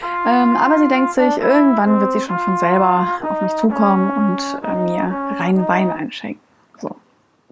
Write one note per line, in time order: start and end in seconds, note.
0.01 1.17 F4
1.17 1.40 D4
1.40 1.84 E4
1.84 2.28 C4
2.28 3.20 F4
3.22 3.69 D#4
3.70 4.62 C#4
4.62 5.08 D#4
5.08 5.54 C#4
5.54 5.99 D#4